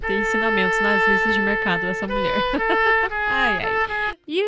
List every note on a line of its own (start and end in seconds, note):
0.02 2.09 A4
2.09 2.57 B4
2.57 3.09 A4
3.10 3.61 G#4
3.62 3.88 A4
3.88 4.13 G#4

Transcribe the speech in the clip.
ter ensinamentos nas listas de mercado dessa mulher. Ai, ai. E